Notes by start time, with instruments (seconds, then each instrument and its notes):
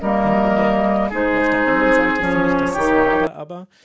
0.00 bassoon G3, clarinet A#3, oboe A#4, flute D#5
1.08 bassoon G#3, clarinet D#4, oboe G#4, flute C5
1.64 bassoon C4
2.19 bassoon F3, clarinet C#4, flute C#5
2.73 bassoon D#3, clarinet D#4, oboe G4